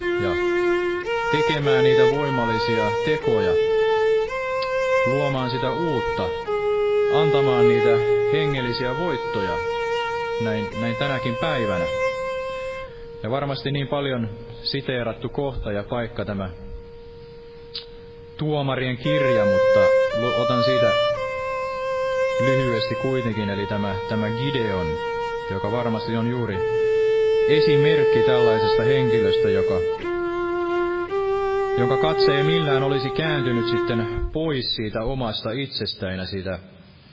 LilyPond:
\new Staff \with { instrumentName = "violin" } { \time 4/4 \tempo 4 = 56 f'4 ais'8 a'8 ais'4 a'4 | c''4 ais'4 gis'2 | ais'2 c''2 | ais'1~ |
ais'4.~ ais'16 c''4 d''4 c''16~ | c''4.~ c''16 ais'2~ ais'16~ | ais'8. a'2.~ a'16 | f'4 g'2 f'4 | }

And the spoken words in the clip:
ja tekemään niitä voimallisia tekoja, luomaan sitä uutta, antamaan niitä hengellisiä voittoja näin, näin tänäkin päivänä. Ja varmasti niin paljon siteerattu kohta ja paikka tämä tuomarien kirja, mutta otan siitä lyhyesti kuitenkin, eli tämä, tämä Gideon, joka varmasti on juuri esimerkki tällaisesta henkilöstä, joka, jonka katse ei millään olisi kääntynyt sitten pois siitä omasta itsestään ja siitä